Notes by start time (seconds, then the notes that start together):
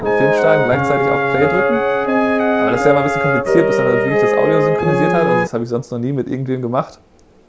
0.00 G#3 D#4 C5 G#5
0.38 F#5
0.71 C#3 C#4 G#4 F5
1.37 C#4 G#4 C#5
1.72 F#5
2.05 C4 D#5 G#5
2.39 F#5
2.74 C#4 C#5 F5
3.45 G3 A#4 D#5
4.10 G#3 G#4 C5
4.78 F3 C#5 G#5
5.14 B4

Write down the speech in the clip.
einen Film steigen, gleichzeitig auf Play drücken. Aber das ist ja immer ein bisschen kompliziert, bis dann wirklich das Audio synchronisiert hat. Und das habe ich sonst noch nie mit irgendwem gemacht.